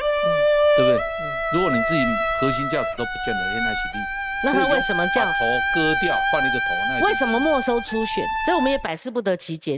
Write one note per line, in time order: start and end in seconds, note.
0.00 0.97 D5
0.97 2.94 E5
2.97 3.93 F#5
3.93 7.86 G5
7.87 8.84 A5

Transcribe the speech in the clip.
嗯，对不对？嗯，如果你自己核心价值都不见了，现在是你，那他为什么这样？头割掉，换一个头，那为什么没收初选？这我们也百思不得其解。